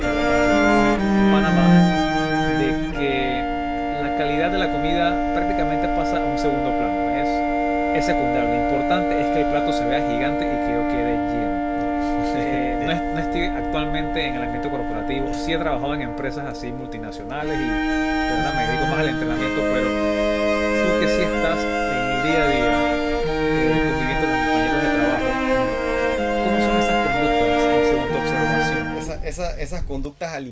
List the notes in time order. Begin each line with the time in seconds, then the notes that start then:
0.00 A#3 D4 A#4 F5
0.49 G#3
0.97 G3 D#4 G5
1.43 F3
1.94 D#3
2.93 A#3 D4 F5
17.42 D#4 G5
18.38 D#3
19.36 G#3 C5 D#5
21.32 F5
22.24 A#3 D4 A#4
23.23 D#3 D#4 G5
24.19 D#4
24.69 D4
25.20 C4 C5
25.68 A#3
26.16 G#3 F5
27.10 A#3 D4 A#4
28.08 D#3 A#3 G5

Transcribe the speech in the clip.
pero vamos a centrarnos en, en Panamá, de que la calidad de la comida prácticamente pasa a un segundo plano. Es, es secundario. Lo importante es que el plato se vea gigante y que yo quede lleno. Eh, no, no, estoy actualmente en el ambiente corporativo. Sí he trabajado en empresas así multinacionales, y, pero ahora me dedico más al entrenamiento. Pero tú que sí estás en el día a día eh, conviviendo con compañeros de trabajo, ¿cómo son esas conductas en, según tu observación? Esa, esa, esas conductas